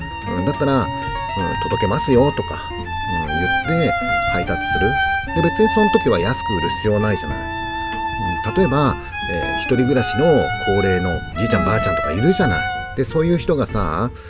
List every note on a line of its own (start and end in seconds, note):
0.00 2.84 A#5
2.85 3.25 A5
3.27 3.64 G5
3.64 4.45 F5
4.46 5.27 G5
5.27 6.07 A5
6.07 6.88 A#5
6.90 9.11 A5
9.11 9.71 G#5
9.71 11.33 F#5
11.34 12.15 E5
12.17 12.98 F#5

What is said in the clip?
うん。うん、だったら、うん、届けますよとか、うん、言って配達する。で別にその時は安く売る必要ないじゃない、うん、例えば、えー一人暮らしの高齢のじいちゃんばあちゃんとかいるじゃないでそういう人がさ、